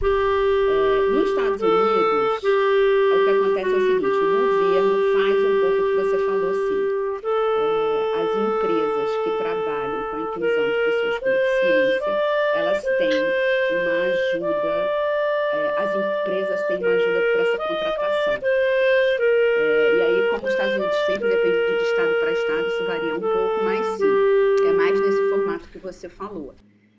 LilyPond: \new Staff \with { instrumentName = "clarinet" } { \time 4/4 \tempo 4 = 75 g'2 a'4 g'4~ | g'8 fis'8 g'2.~ | g'4 a'2.~ | a'4 ais'4 c''4 d''4 |
c''2 d''2~ | d''4 ais'4 dis''8 d''8 c''4 | ais'4. c''8 d''8 ais'4.~ | ais'4 a'4 g'2 | }